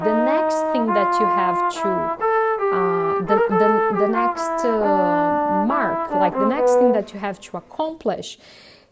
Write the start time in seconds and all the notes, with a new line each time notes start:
0.00 D#4
0.87 F4
1.75 E4
2.20 A4
2.58 G4
3.28 A4
3.37 A#4
3.50 A4
3.94 G4
4.14 F4
4.36 E4
4.83 D4
5.68 E4
6.10 D4
6.33 C4
6.55 B3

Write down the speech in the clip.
the next thing that you have to uh, the, the, the next uh, mark, like the next thing that you have to accomplish,